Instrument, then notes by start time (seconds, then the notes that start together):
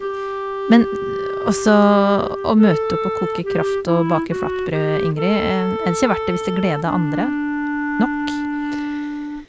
clarinet
0.00 G4
2.56 A4
3.43 G4
3.84 E4
4.27 F#4
4.70 G4
5.14 A4
6.85 D4